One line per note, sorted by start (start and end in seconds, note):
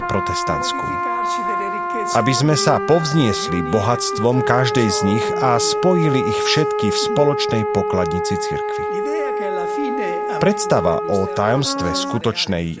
0.00 2.44 F4
2.45 4.29 G4
4.29 11.63 G#4
11.63 12.21 C#4